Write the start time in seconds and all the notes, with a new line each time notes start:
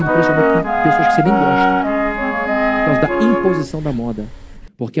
0.00 B3 D#4 F#4 D#5
0.32 A#3 C#4
0.62 G#3 B3 G#4 F5
1.23 F#3 C#4 A#4 F#5
1.82 G#3 G#4 D#5
2.16 C4 C#5
2.31 A#3
2.45 C4 D#5
3.04 C#3 F4 C#5